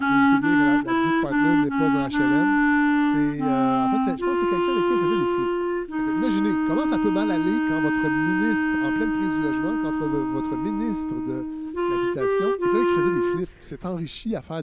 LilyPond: \new Staff \with { instrumentName = "clarinet" } { \time 4/4 \tempo 4 = 143 cis'4 d'4 e'4 d'4 | cis'4 d'2. | c'2 f'2~ | f'2 dis'2~ |
dis'1~ | dis'1~ | dis'1 | f'4 g'4 f'2 | }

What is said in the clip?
Vous vous doutez bien que la, dite partner n'est pas un HLM. C'est, euh, en fait, je pense que c'est quelqu'un avec qui elle faisait des flips. Imaginez comment ça peut mal aller quand votre ministre, en pleine crise du logement, quand votre, votre ministre de l'habitation, quelqu'un qui faisait des flips, qui s'est enrichi à faire